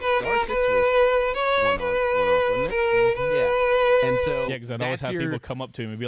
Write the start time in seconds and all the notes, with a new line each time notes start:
0.00 B4
0.24 A#4
0.48 B4
1.34 C#5
1.78 B4
2.70 A#4
3.14 B4